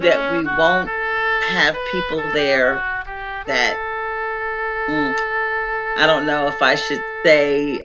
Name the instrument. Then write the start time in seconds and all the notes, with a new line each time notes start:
oboe
0.00 C#4
0.44 F#4
0.85 A4
1.73 B4
2.17 A4
2.37 G4
2.61 F#4
3.05 G4
3.45 A4